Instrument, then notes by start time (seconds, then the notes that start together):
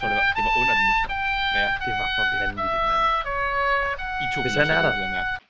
oboe
0.00 G5
0.35 A5
1.08 G5
1.80 F#5
2.57 E5
3.24 C#5
3.98 F#5